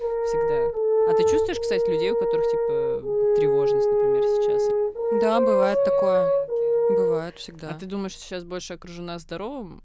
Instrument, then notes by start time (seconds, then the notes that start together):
horn
0.00 A#4
0.73 A4
1.51 A#4
3.02 G#4
4.95 A#4
5.33 C5
5.69 C#5
6.48 A#4